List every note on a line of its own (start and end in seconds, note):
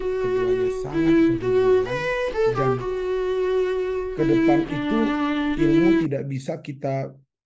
0.00 0.91 F#4
0.93 1.39 E4
1.41 1.85 F#4
1.85 2.32 B4
2.33 2.55 A4
2.55 2.78 G4
2.79 4.18 F#4
4.18 4.64 E4
4.69 5.58 D4
5.58 6.04 E4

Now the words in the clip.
keduanya sangat berhubungan dan ke depan itu ilmu tidak bisa kita